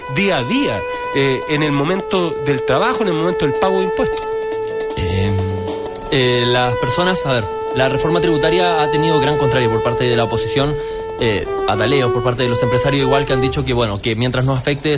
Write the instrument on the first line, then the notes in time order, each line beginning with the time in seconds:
violin
0.00 B4
1.84 A4
6.19 B4
7.38 A4
11.43 G4
11.73 F#4
12.38 B4
12.98 A4
13.28 G4